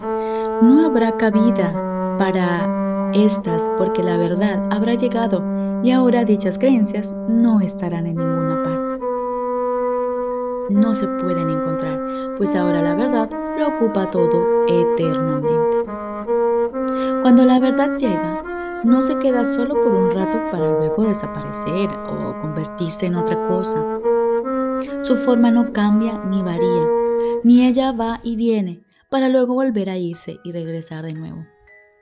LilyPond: \new Staff \with { instrumentName = "bassoon" } { \time 4/4 \tempo 4 = 70 a4. g8 fis4 g4 | a4 g2.~ | g4. c'4 b4.~ | b8 c'2 d'4 dis'8~ |
dis'8 ais4 c'8 ais8 gis8 ais8 c'8~ | c'8 cis'8 dis'8 f'8 c'8 cis'8 ais8 dis'8 | dis8 gis2~ gis8 a4 | ais8 c'8 cis'4 gis4 ais4 | }